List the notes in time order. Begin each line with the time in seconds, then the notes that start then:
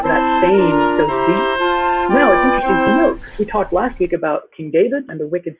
0.00 C4 E4 C5 A5
0.52 D4 F4 A#4 A#5
1.07 E4 G4 C5
1.57 F4 A5
2.08 B3 D5 G5
2.61 C4 E4 C5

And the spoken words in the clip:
That stain goes deep. Now, it's interesting to note, we talked last week about King David and the wicked